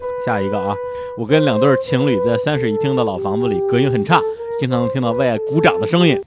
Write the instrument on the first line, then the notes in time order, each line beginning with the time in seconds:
horn
0.00 B4
1.28 C5
1.86 B4
2.51 A4
3.13 G4
4.07 A4
4.36 A#4
4.68 C5
5.00 B4
5.32 A4
5.96 G4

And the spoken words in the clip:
下一个啊，我跟两对情侣在三室一厅的老房子里，隔音很差，经常能听到外鼓掌的声音。